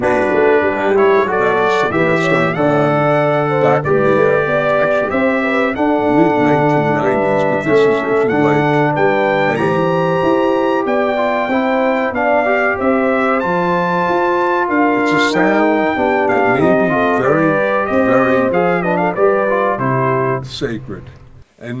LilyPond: <<
  \new Staff \with { instrumentName = "trumpet" } { \time 4/4 \tempo 4 = 94 b'4. cis''8 d''4 e''4 | fis''2 d''2 | e''4 fis''2 e''4~ | e''4 fis''4 g''4 ais''4~ |
ais''4 g''2 f''4 | e''4 a''2 f''4 | g''4. f''8 dis''4 d''4 | dis''4 f''8 dis''16 f''16 d''4 c''4 | }
  \new Staff \with { instrumentName = "horn" } { \time 4/4 fis'4 g'4 a'4 b'8 cis''8 | d''4. c''8 b'4 d''4 | c''8 b'8 a'2 b'4 | a'2 b'4 c''4~ |
c''4 d''4 c''4 d''4 | c''2. ais'4~ | ais'4 g'4. a'8 b'4 | c''4. b'16 a'16 b'4 g'4 | }
  \new Staff \with { instrumentName = "trombone" } { \time 4/4 d'4. e'8 fis'4 g'4 | a'2 g'2~ | g'4 d'2. | cis'4 d'2 g'4~ |
g'4. f'8 e'4 d'8 g'8~ | g'4 f'2. | dis'4 d'4 dis'8 f'8 g'4~ | g'4 gis'8 d'8 g'8 f'8 e'4 | }
  \new Staff \with { instrumentName = "tuba" } { \time 4/4 b8 a8 g4 fis4 e4 | d2 g8 a8 b4 | c'4 d'4 d4 g4 | a4 d4 g4 e4 |
e'4 b4 c'4 b4 | c'4 f4 f'4 d'4 | dis'4 b4 c'4 g4 | c'4 f4 g4 c4 | }
>>